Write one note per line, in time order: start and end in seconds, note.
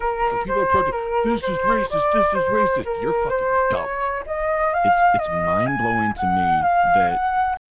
0.00 0.47 A#4
0.47 0.91 C5
0.91 1.39 A#4
1.42 1.89 C5
1.90 2.34 D5
2.34 2.81 C5
2.84 3.29 A#4
3.29 3.76 C5
3.76 4.23 C#5
4.26 4.73 D#5
4.73 5.18 F5
5.18 5.66 D#5
5.66 6.13 G#5
6.16 6.62 F#5
6.62 7.08 F5
7.08 7.55 F#5